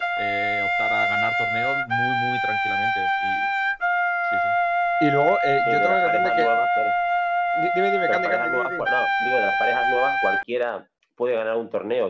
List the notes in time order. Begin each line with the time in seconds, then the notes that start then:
0.00 F5
1.89 G5
3.80 F5
8.84 G5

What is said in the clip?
eh, optar a ganar torneos muy, muy tranquilamente. Y sí, sí. Y luego, yo tengo la que. Dime, dime, Candy, No, digo, de las parejas nuevas, cualquiera puede ganar un torneo.